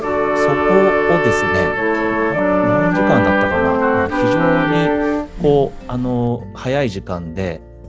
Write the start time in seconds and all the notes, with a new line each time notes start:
0.00 D3 F#4 A4 D5
1.75 A3 E4 C#5
2.33 F#3 D4 D5
2.91 G3 G4 B4
3.49 A3 C4 C5
3.80 F#4
4.07 B3 D4 G4 B4
4.37 C4
4.66 D4 A4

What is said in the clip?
そこをですね何時間だったかなあの非常にこうあの早い時間で